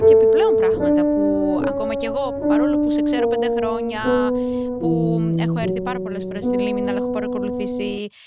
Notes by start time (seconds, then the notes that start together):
0.00 A3
0.79 D4
1.61 C#4
2.41 D4
3.17 A#3
4.04 B3
4.80 E3
5.63 F#3
6.42 B3